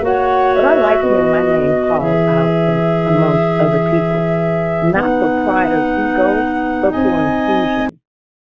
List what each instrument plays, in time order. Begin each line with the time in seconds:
0.00 tuba A#3, clarinet F#4 C#5, flute F#5
0.54 flute E5
1.00 tuba B3, clarinet B4, flute D#5
1.99 tuba E3, clarinet G#4, flute E5
4.93 tuba B3, clarinet D#4, flute F#5
6.90 tuba C4, clarinet D#5, flute G#5